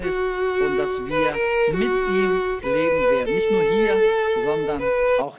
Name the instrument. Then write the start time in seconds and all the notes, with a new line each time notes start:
violin
0.02 F#4
1.09 B4
1.33 A#4
1.73 F#4
2.62 B4
3.25 A4
4.79 B4